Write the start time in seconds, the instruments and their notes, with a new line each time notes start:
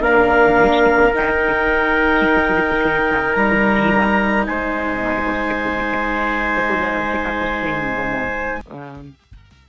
0.00 bassoon A#3, viola D4, trumpet A#4, clarinet F5
1.13 viola D#4, bassoon D#4, clarinet G5
3.33 bassoon G3, clarinet A#5
4.45 bassoon G#3, trumpet C5, clarinet G#5